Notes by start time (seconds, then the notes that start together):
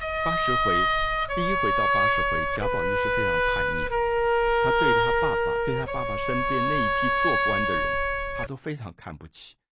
0.00 D#5
1.28 C#5
2.61 B4
3.90 A#4
5.86 C#5